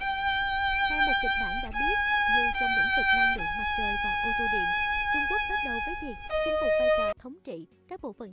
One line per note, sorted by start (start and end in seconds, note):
0.00 1.67 G5
1.73 2.54 G#5
2.54 3.37 G5
3.38 6.30 G#5
6.30 7.12 D#5